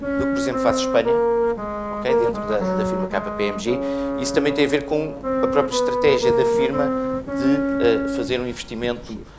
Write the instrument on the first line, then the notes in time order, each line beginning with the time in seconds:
bassoon
0.00 C#4
0.51 C4
1.03 A#3
1.56 G#3
2.06 A#3
2.32 G#3
2.59 F#3
3.09 G#3
3.65 C#3
5.22 C4
5.69 B3
6.20 A#3
6.70 C4
7.26 C#4